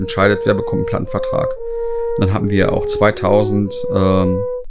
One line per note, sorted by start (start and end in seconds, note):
0.00 1.03 A#4
1.04 1.56 C5
1.56 2.33 A#4
2.34 3.12 G#4
3.12 3.63 F#4
3.64 4.65 B4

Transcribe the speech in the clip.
entscheidet, wer bekommt einen Plattenvertrag. dann hatten wir auch 2000 ähm,